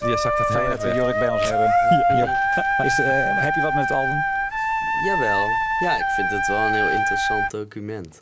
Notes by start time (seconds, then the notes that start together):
0.00 D5
0.76 D#5
1.50 F5
2.25 G5
4.50 A5
5.99 G5